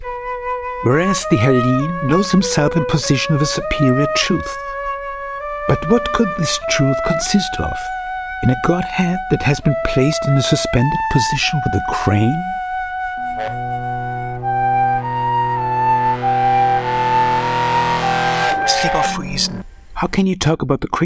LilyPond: \new Staff \with { instrumentName = "flute" } { \time 4/4 \tempo 4 = 100 b'4. cis''8 dis''4 cis''4 | b'4 cis''4 dis''4 cis''4~ | cis''4 d''2 e''4 | fis''1 |
e''2 a''4 fis''4~ | fis''1 | g''4 ais''4 a''4 g''4 | a''4 ais''4 g''2 | }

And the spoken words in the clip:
Whereas the Hellene knows himself in possession of a superior truth. But what could this truth consist of? In a godhead that has been placed in a suspended position with a crane? Slip of reason. How can you talk about the